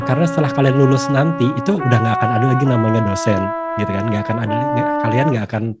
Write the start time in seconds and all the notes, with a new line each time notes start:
0.00 C#4
1.78 F#4
2.66 E4
4.45 D4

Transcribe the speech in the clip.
Karena setelah kalian lulus nanti itu udah nggak akan ada lagi namanya dosen gitu kan nggak akan ada gak, kalian nggak akan